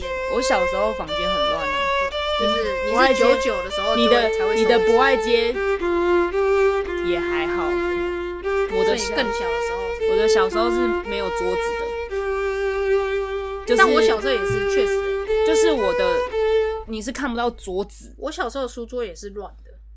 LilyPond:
\new Staff \with { instrumentName = "violin" } { \time 4/4 \tempo 4 = 114 c''2 d''4 cis''4 | d''4 c''2 d''4 | a'2~ a'8 g'8 f'4 | g'4 f'2. |
g'8 a'8 ais'2 a'4 | f'4 ais'2 g'4~ | g'2 a'4 g'4~ | g'4 a'4 b'4 a'4 | }